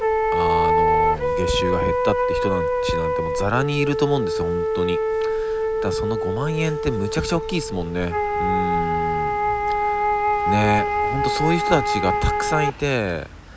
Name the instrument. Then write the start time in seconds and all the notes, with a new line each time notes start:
flute
0.00 A4
1.19 B4
3.49 A4
8.10 G#4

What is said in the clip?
あの、月収が減ったって人なんちなんてもうザラにいると思うんですよ、本当に。だその5万円ってむちゃくちゃ大きいですもんね。うん。ねほんとそういう人たちがたくさんいて、